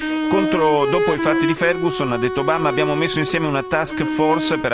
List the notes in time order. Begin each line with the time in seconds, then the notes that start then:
0.00 D#4
0.78 G#4
1.17 E4
1.57 F#4
3.88 D#4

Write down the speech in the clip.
contro, dopo i fatti di Ferguson, ha detto Obama, abbiamo messo insieme una task force per